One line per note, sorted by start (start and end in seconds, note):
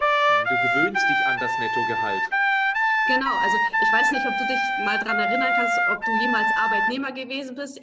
0.00 0.45 D5
0.45 0.91 F5
0.93 1.37 G5
1.37 2.29 A5
2.31 2.74 G5
2.74 3.20 A5
3.24 3.70 A#5
3.72 4.13 A5
4.13 5.05 G5
5.07 6.00 F5
6.01 6.92 A5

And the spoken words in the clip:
Du gewöhnst dich an das Nettogehalt. Genau, also ich weiß nicht, ob du dich mal dran erinnern kannst, ob du jemals Arbeitnehmer gewesen bist.